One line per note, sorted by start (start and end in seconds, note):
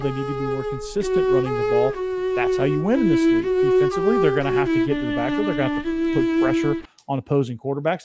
0.00 0.96 G#4
1.01 1.45 F#4
1.45 1.93 G#4
1.94 2.91 F#4
2.94 3.43 E4
3.43 3.90 F#4
3.90 4.39 G4
4.41 4.65 F#4
4.65 4.88 E4
4.88 5.83 D4
5.83 6.81 E4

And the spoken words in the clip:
They need to be more consistent running the ball. That's how you win in this league. Defensively, they're going to have to get to the backfield. They're going to have to put pressure on opposing quarterbacks.